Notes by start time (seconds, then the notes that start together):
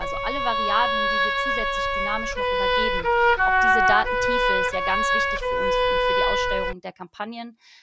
0.00 C#5
2.35 B4
3.03 A#4
3.37 F#4
4.04 B4
4.71 C#5
5.41 B4